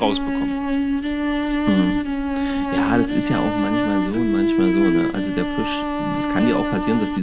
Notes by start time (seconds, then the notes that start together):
0.00 C#4
1.02 D4
2.05 C#4
3.08 D4
4.13 E4
5.14 D4